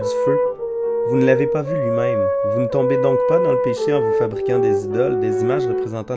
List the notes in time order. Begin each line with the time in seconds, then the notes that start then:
0.00 B4
0.58 A#4
1.64 C#5
2.70 B4
3.77 A4
4.31 G4
4.82 F#4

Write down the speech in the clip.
du feu, vous ne l'avez pas vu lui-même. Vous ne tombez donc pas dans le péché en vous fabriquant des idoles, des images représentant